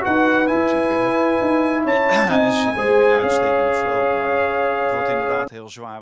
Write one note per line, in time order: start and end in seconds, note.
0.00 0.49 D#4
0.00 0.45 F#4
0.00 1.83 B4
0.00 0.47 F#5
0.46 2.28 E4
0.46 1.40 E4
0.46 1.83 G#5
1.41 1.85 D#4
1.83 2.29 C#4
1.83 2.29 C#5
1.83 2.30 A5
2.28 2.74 C4
2.28 2.73 D#4
2.28 2.75 D#5
2.28 3.21 G#5
2.76 3.22 G#3
2.76 5.48 G#4
2.76 3.21 C5
3.21 5.48 C#4
3.21 5.48 C#5
3.21 5.48 F5